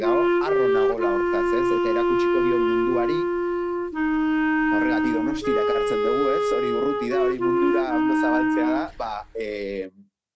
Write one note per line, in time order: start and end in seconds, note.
0.00 0.44 F4
0.44 0.94 G4
0.97 3.92 F4
3.92 5.39 D#4
5.40 7.08 G#4
7.08 7.33 F#4
7.38 7.86 F4
7.86 8.84 D#4